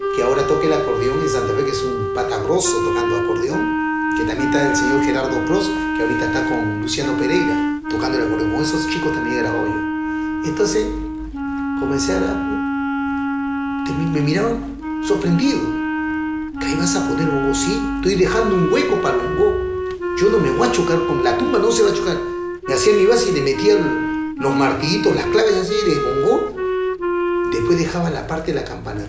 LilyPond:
\new Staff \with { instrumentName = "clarinet" } { \time 4/4 \tempo 4 = 69 g'2. f'4 | dis'4 d'4 dis'2 | d'4 dis'2.~ | dis'4 cis'2.~ |
cis'4 dis'8 cis'16 dis'4~ dis'16 cis'4~ | cis'4 fis'2 f'4~ | f'2 fis'4 dis'4 | cis'8 dis'8 f'16 fis'16 gis'4 fis'8 f'4 | }